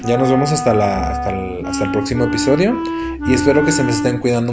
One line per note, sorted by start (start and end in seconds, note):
0.00 1.59 B3
1.59 2.11 C#4
2.11 2.64 D4
2.66 3.17 E4
3.17 4.23 D4